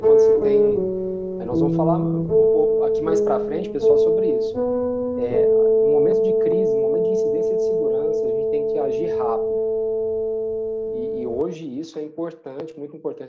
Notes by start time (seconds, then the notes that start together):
0.01 A3
0.40 G#3
0.74 F#3
1.52 E3
2.28 A3
3.04 G#3
3.80 A3
4.54 B3
5.31 A3